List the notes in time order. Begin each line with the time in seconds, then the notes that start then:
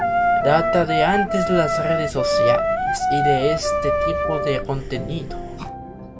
0.00 F5
0.41 E5
0.87 F5
1.05 G5
1.27 E5
2.16 D5
2.57 E5
2.76 F#5
2.86 G5
2.98 F#5
3.39 E5
3.61 D5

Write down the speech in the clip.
data de antes de las redes sociales y de este tipo de contenido.